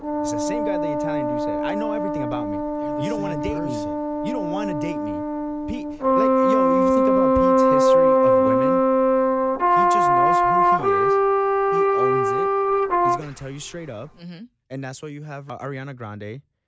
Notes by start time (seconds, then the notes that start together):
0.00 D4
6.00 C4
9.59 F4
10.82 G4
12.90 F4